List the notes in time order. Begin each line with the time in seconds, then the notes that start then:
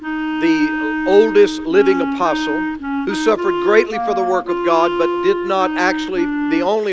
0.00 D#4
1.68 C#4
2.21 D#4
2.79 C#4
3.06 D#4
3.34 F4
3.88 A#3
4.44 F4
5.54 D#4
6.13 D4